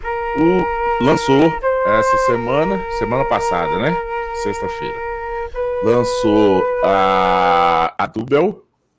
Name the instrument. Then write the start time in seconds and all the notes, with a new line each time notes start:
flute
0.03 A#4
1.61 C5
2.33 A#4
5.54 B4